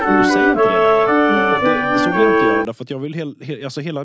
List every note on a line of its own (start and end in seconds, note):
0.00 0.56 D4
0.00 0.30 F#4
0.00 0.26 A4
0.00 0.54 F#5
0.28 0.55 G4
0.28 0.54 B4
0.54 1.08 A3
0.54 1.61 A4
0.54 1.06 C#5
0.54 1.06 E5
1.06 1.33 D4
1.06 2.11 D5
1.06 1.59 F#5
1.33 1.60 C#4
1.61 2.13 B3
1.61 1.87 B4
1.61 2.65 G5
1.87 2.13 D4
2.11 2.65 A3
2.11 2.65 E4
2.11 2.64 C#5